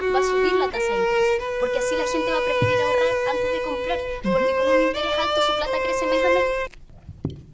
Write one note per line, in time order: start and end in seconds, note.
0.00 0.71 F#4
0.73 1.39 A#4
1.39 4.21 B4
4.24 4.93 C5
4.93 5.64 D5
5.65 6.67 C5